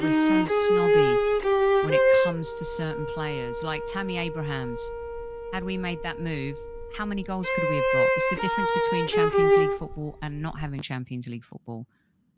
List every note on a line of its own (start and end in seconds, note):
0.00 0.47 D#4
0.47 1.40 G#4
1.43 1.89 G4
1.89 2.33 C5
2.33 7.43 A#4
7.43 8.36 C5
8.38 9.07 A#4
9.11 9.32 G#4
9.32 9.78 G4